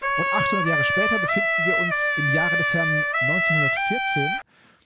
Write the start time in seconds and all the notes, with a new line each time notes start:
0.01 C#5
0.65 D5
1.28 E5
1.90 D5
3.13 E5
3.76 G5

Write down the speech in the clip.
Und 800 Jahre später befinden wir uns im Jahre des Herrn 1914